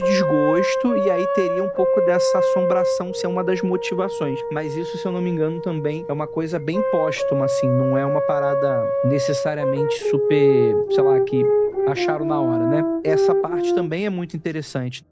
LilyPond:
\new Staff \with { instrumentName = "horn" } { \time 4/4 \tempo 4 = 138 c''2 cis''2 | c''2. ais'4~ | ais'1~ | ais'2.~ ais'8 c''8~ |
c''8 cis''2.~ cis''8~ | cis''2 c''8 ais'8 gis'4~ | gis'4 g'4 gis'4 g'8 f'8 | e'2 g'4 f'4 | }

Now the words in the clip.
desgosto, e aí teria um pouco dessa assombração ser uma das motivações. Mas isso, se eu não me engano, também é uma coisa bem póstuma, assim, não é uma parada necessariamente super, sei lá, que acharam na hora, né? Essa parte também é muito interessante.